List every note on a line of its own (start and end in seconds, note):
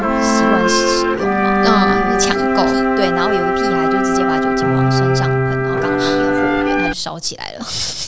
0.00 1.15 A3
0.00 0.60 C4
0.00 0.60 E4
0.00 1.16 C5
0.60 1.18 C4
0.60 1.18 F4
1.18 2.34 G3
1.18 2.35 B3
1.18 6.93 G4
1.18 2.33 D5
2.33 4.62 C4
2.33 5.81 C4
2.33 6.35 E5
4.62 5.77 C3
5.80 6.93 B3
5.80 6.93 D4
6.35 6.63 F5
6.66 6.93 G5